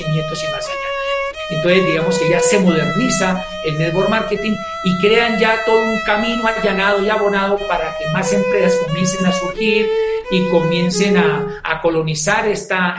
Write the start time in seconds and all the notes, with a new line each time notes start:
0.00 D#5
0.66 C#5
1.33 D#5
1.68 C#5
1.97 B4
2.66 E5
3.34 D#5
4.35 E5
7.57 D#5
8.22 B4
8.87 C#5
9.55 A4
10.24 B4
10.92 G#4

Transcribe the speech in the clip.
y nietos y más allá. Entonces, digamos que ya se moderniza el network marketing y crean ya todo un camino allanado y abonado para que más empresas comiencen a surgir y comiencen a, colonizar esta,